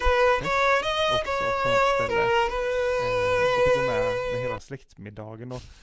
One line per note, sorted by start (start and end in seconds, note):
0.00 0.41 B4
0.43 0.82 C#5
0.82 1.24 D#5
1.25 2.08 C#5
2.09 2.49 A#4
2.49 4.57 B4